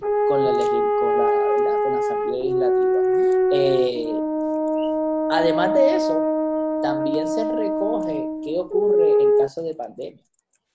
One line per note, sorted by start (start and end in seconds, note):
0.01 2.38 G#4
2.40 3.94 F#4
3.94 8.68 D#4
8.70 9.48 G#4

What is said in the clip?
con la, con la, ¿verdad? Con la Asamblea Legislativa. Eh, además de eso, también se recoge qué ocurre en caso de pandemia.